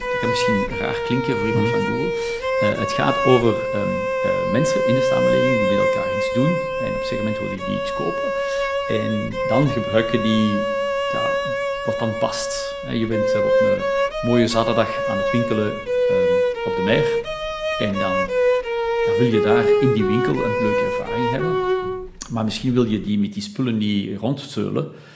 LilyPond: \new Staff \with { instrumentName = "violin" } { \time 4/4 \tempo 4 = 87 b'4 ais'2~ ais'8 c''8 | cis''4 c''2.~ | c''2. cis''4~ | cis''4. c''8 cis''2~ |
cis''2. c''4 | cis''8 dis''8 cis''2 b'4 | ais'4 dis''4 cis''8 b'8 ais'4 | gis'4 fis'8 b'4 ais'8 fis'4 | }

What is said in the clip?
Dat kan misschien raar klinken voor iemand mm. van Google. Uh, het gaat over um, uh, mensen in de samenleving die met elkaar iets doen en op een moment willen die iets kopen. En dan gebruiken die ja, wat dan past. Je bent op een mooie zaterdag aan het winkelen um, op de mer en dan, dan wil je daar in die winkel een leuke ervaring hebben. Maar misschien wil je die met die spullen niet rondzeulen